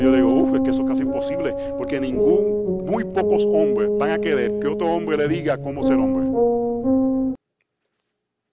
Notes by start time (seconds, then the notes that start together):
0.00 C4
1.05 C#4
2.14 G#3
2.64 F#3
3.17 G#3
5.25 C#3
5.81 C4
6.33 A#3
6.83 C4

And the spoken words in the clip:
Yo le digo, uff, es que eso es casi imposible, porque ningún, muy pocos hombres van a querer que otro hombre le diga cómo ser hombre.